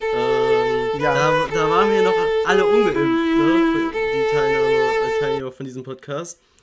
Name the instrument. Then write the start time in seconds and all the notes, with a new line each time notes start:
violin
0.00 A4
0.99 B4
1.50 A4
2.47 G#4
2.94 E4
3.92 A4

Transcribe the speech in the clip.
Ähm, ja. Da, da waren wir noch alle ungeimpft, ne? Die Teilnahme, äh, Teilnehmer von diesem Podcast.